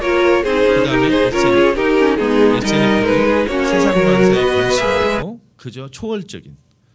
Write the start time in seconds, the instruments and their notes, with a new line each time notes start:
0.00 cello A#3, viola F4, violin A#4 C#5
0.43 cello C4, viola D#4, violin G#4 C5
0.67 cello C#4
0.88 cello D#4, violin G4 A#4
1.10 violin G#4 C5
1.31 cello C#4, viola F4, violin A#4 C#5
1.54 violin G#4
1.75 viola D#4, cello D#4, violin G4 A#4
1.98 viola C#4
2.16 cello G#3, viola B3, violin D#4 G#4
2.61 cello G3, viola D#4, violin A#4 D#5
3.02 cello G#3, violin B4
3.25 violin G#4
3.46 cello A#3, viola C#4, violin F#4 C#5
3.69 violin G#4
3.92 cello F#3, viola F#4, violin A#4
4.33 cello B3, violin B4 D#5
4.76 cello A#3, viola G#4, violin E5
5.02 cello G#3